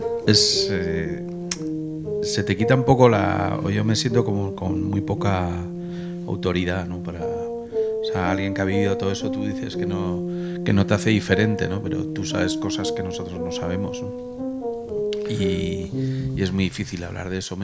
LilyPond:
\new Staff \with { instrumentName = "tuba" } { \time 4/4 \tempo 4 = 117 ais8 gis8 g4 f4 dis4 | gis4 ais4 dis2 | g4 dis4 f2~ | f2 ais4 a4 |
d'4 ais4 c'4 f4~ | f2 ais4 dis4 | dis'4 ais4 b2 | c'8 ais8 gis4 g4 c4 | }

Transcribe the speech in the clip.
es... Eh, se te quita un poco la... O yo me siento como con muy poca autoridad, ¿no? Para... O sea, alguien que ha vivido todo eso, tú dices que no que no te hace diferente, ¿no? Pero tú sabes cosas que nosotros no sabemos. Y, es muy difícil hablar de eso.